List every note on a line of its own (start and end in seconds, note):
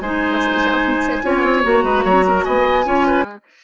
0.00 1.22 G#3
0.00 1.22 D#4
0.00 1.23 C5
0.00 1.63 G#5
1.22 1.43 C#4
1.22 1.62 F4
1.22 1.84 C#5
1.43 1.63 C4
1.62 1.83 A#3
1.62 2.84 F#4
1.62 2.44 A#5
1.83 2.03 G#3
1.83 2.04 B4
2.04 2.45 F#3
2.04 2.24 C#5
2.27 2.44 A#4
2.44 2.85 B3
2.44 2.85 D#5
2.44 3.24 G#5
2.84 3.24 C#4
2.84 3.24 F4
2.84 3.07 C#5
3.07 3.24 B4